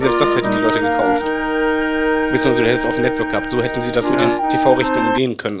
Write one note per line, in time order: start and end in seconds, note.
0.00 0.20 A#3
0.00 0.43 F4
0.00 4.80 A#4
0.00 0.39 D5
0.21 0.41 G#3
0.40 0.61 G3
0.40 0.99 D#4
0.40 0.80 D#5
0.61 0.79 D#3
0.79 1.19 A#3
0.79 1.19 F5
0.99 1.19 D4
1.19 3.60 D#3
1.19 4.00 D#4
1.19 3.99 G5
3.60 4.00 D#4
4.00 4.40 D4
4.00 4.41 F4
4.00 4.37 G#5
4.37 4.79 D#4
4.37 5.18 D#4
4.37 4.77 G5
4.79 5.18 C4
4.79 5.18 C5
4.79 5.18 A5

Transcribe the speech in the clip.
Selbst das hätten die Leute gekauft. Beziehungsweise du hättest es auf dem Network gehabt. So hätten sie das mit ja. den TV-Rechten umgehen können.